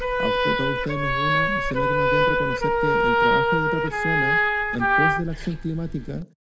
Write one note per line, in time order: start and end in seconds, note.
0.00 0.87 B4
0.88 1.74 C#5
1.74 2.60 B4
2.60 3.91 A#4
3.91 4.77 G#4
4.79 5.23 G4